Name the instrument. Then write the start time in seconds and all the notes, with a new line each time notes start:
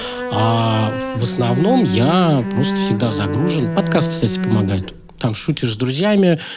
cello
0.00 B3
0.60 C4
1.19 F#3
2.42 G3
2.99 D3
3.61 E3
4.22 F#3